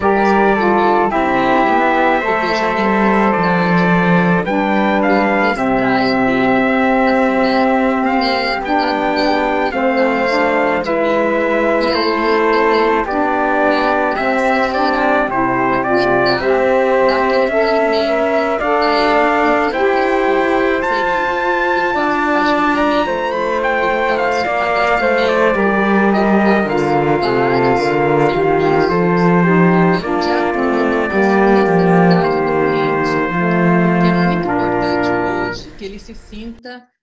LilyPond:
<<
  \new Staff \with { instrumentName = "trumpet" } { \time 4/4 \tempo 4 = 54 d''4 e''2 d''4 | g''8 f''8 e''2~ e''16 f''8 g''16~ | g''8. f''4 e''4 c''4 d''16~ | d''8. e''8 d''8 c''8 d''8 e''4~ e''16~ |
e''8. f''4 g''4 a''4~ a''16~ | a''8 ais''8 b''16 g''8 f''4 d''8. dis''8 | f''2 c''4 d''4~ | d''4 c''2 ais'4 | }
  \new Staff \with { instrumentName = "flute" } { \time 4/4 ais'8 a'8 g'4 c''2 | b'4 g'2.~ | g'8. c''4 b'4 a'4 g'16~ | g'2~ g'8. c''4 e''16~ |
e''8. d''4 c''2 d''16~ | d''8. c''4~ c''16 d''8 c''8 ais'4~ | ais'8 a'8 ais'8 g'8 a'8 g'8 f'4 | g'2 f'2 | }
  \new Staff \with { instrumentName = "saxophone" } { \time 4/4 g'8 f'8 e'4 a'2 | d'4 c'2~ c'8. d'16~ | d'8. c'8 d'8 e'2 d'16~ | d'8. c'8 d'8 e'8 f'8 g'4 a'16~ |
a'16 ais'8 a'4 g'4 f'4~ f'16~ | f'2. g'4 | f'2~ f'8 dis'8 d'8 c'8 | ais2 a4 d'4 | }
  \new Staff \with { instrumentName = "cello" } { \time 4/4 g4 c'8 b8 a8 g8 f4 | g4 c4 c'4.~ c'16 b16~ | b8. a4 gis4 a4 b16~ | b8. c'4 c4 c'4 cis'16~ |
cis'8. d'4 e'4 f'4 d'16~ | d'8. a4~ a16 ais8 a8 g4 | d8 c8 d8 dis8 f4 ais8 a8 | g8 f8 dis4 f4 ais,4 | }
>>